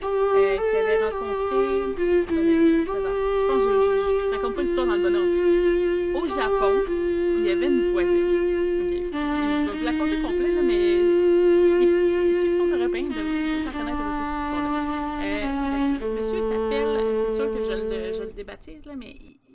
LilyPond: \new Staff \with { instrumentName = "viola" } { \time 4/4 \tempo 4 = 105 g'4 a'4 g'4. f'8 | e'4 g'2. | f'2. g'4 | f'1 |
d'4 dis'4 f'2~ | f'2. dis'4 | d'2. cis'4 | a1 | }